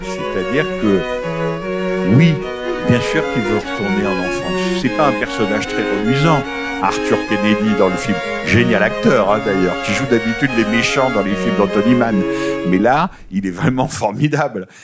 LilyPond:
<<
  \new Staff \with { instrumentName = "violin" } { \time 4/4 \tempo 4 = 149 cis''2 dis''4 cis''4~ | cis''2 dis''2 | f''4 fis''4 gis''4 ais''4 | gis''4 fis''2 f''4 |
fis''4 gis''2 f''4~ | f''4 dis''2 f''4~ | f''4 fis''4 gis''8 fis''8 f''4 | dis''2 cis''2 | }
  \new Staff \with { instrumentName = "violin" } { \time 4/4 ais'8 b'8 cis''4. b'4. | ais'2~ ais'8 gis'16 fis'16 b'4~ | b'8 ais'16 gis'16 cis''8 ais'8 b'8 cis''4. | c''4 cis''4 gis'2 |
ais'4 gis'4 c''4 cis''4~ | cis''2 c''4 cis''4~ | cis''2 dis''4. cis''8~ | cis''4 c''4 gis'2 | }
  \new Staff \with { instrumentName = "viola" } { \time 4/4 fis'2. gis'4 | fis'2~ fis'8 f'16 dis'16 gis'4~ | gis'8 f'8 cis'8 fis'4 f'8 fis'8 f'8 | dis'4 cis'4 dis'4 cis'4~ |
cis'4 dis'4 gis'2 | ais'2 gis'2~ | gis'4 ais'4 gis'2 | ais'4 gis'8 fis'8 e'2 | }
  \new Staff \with { instrumentName = "cello" } { \time 4/4 fis8 gis8 ais8 fis8 b4 e4 | fis2 b4. ais16 gis16 | cis'8 b8 ais8 fis8 cis'4 fis4 | gis4 ais4 c'4 cis'4 |
ais4 c'4 gis4 cis'8 c'8 | ais8 gis8 fis4 gis4 cis4 | cis'8 c'8 ais4 c'4 cis'4 | fis4 gis4 cis2 | }
>>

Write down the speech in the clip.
C'est-à-dire que, oui, bien sûr qu'il veut retourner en enfance. C'est pas un personnage très reluisant. Arthur Kennedy dans le film, génial acteur hein, d'ailleurs, qui joue d'habitude les méchants dans les films d'Anthony Mann. Mais là, il est vraiment formidable.